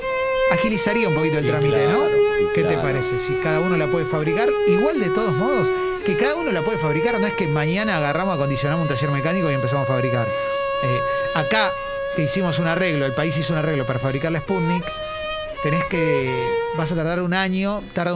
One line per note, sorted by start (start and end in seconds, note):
0.00 0.71 C5
0.71 1.41 A#4
1.41 2.81 G#4
2.81 4.22 F#4
4.24 4.94 G#4
4.94 6.00 F#4
6.01 6.35 G#4
6.35 7.76 A#4
7.77 14.46 C#5
14.46 14.81 A#4
14.81 15.52 D#5
15.55 15.90 C#5
15.91 16.24 B4
16.24 16.95 A#4